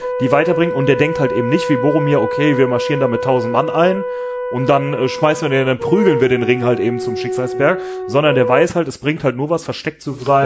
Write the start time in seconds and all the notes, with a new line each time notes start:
0.00 B4
5.79 A#4
6.23 F#4
8.25 B4